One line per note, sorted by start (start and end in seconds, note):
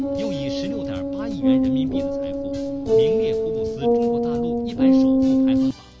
0.00 1.42 C#4
1.42 1.89 C4
1.92 2.86 C#4
2.86 3.81 A3
3.81 4.76 A#3
4.78 5.71 C4